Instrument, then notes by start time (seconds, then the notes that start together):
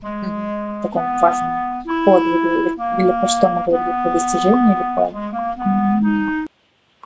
clarinet
0.02 G#3
0.93 B3
1.85 E4
2.77 A#3
3.70 B3
5.10 G#3
5.32 A#3
5.56 B3
6.01 D#4